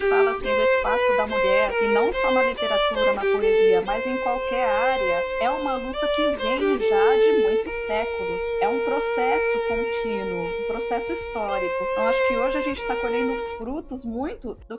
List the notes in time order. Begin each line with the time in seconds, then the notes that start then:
0.00 G4
0.44 C5
0.84 B4
1.29 C5
1.69 A#4
2.12 C5
2.57 D5
2.94 C5
3.20 G4
3.40 A4
3.85 C5
5.93 D5
6.38 C5
6.59 G4
6.79 A4
7.65 A#4
11.48 C5
12.76 A#4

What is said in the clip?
fala, assim, do espaço da mulher, e não só na literatura, na poesia, mas em qualquer área, é uma luta que vem já de muitos séculos. É um processo contínuo, um processo histórico. Então, acho que hoje a gente está colhendo os frutos muito do